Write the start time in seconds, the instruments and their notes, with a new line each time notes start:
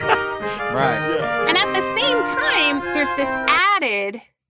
0.00 double bass D#4, trombone G4, trumpet A#4, clarinet D#5
0.40 double bass G#3, trombone G#4, trumpet C5
0.58 trumpet D5, clarinet F5
0.79 double bass D#3, trombone A#4, trumpet D#5, clarinet G5
1.20 double bass A#3, trumpet D5, clarinet F5
1.37 trombone G#4
1.58 double bass C4, trombone G4, trumpet C5, clarinet D#5
1.99 double bass D4, trombone F4, trumpet A#4, clarinet F5
2.38 double bass D#4, clarinet G5
2.78 double bass F4, trumpet C5, clarinet G#5
3.19 double bass C4, trombone E4, clarinet G5
3.42 trumpet A#4